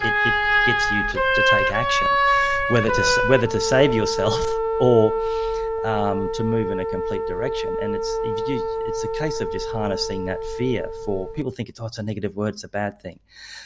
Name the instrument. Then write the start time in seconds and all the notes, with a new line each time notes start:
oboe
0.00 G#4
1.15 C5
1.72 C#5
2.87 B4
3.43 A4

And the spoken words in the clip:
It, it gets you to, to take action, whether to, yeah. whether to save yourself or, um, to move in a complete direction. And it's you, it's a case of just harnessing that fear. For people think it's oh, it's a negative word, it's a bad thing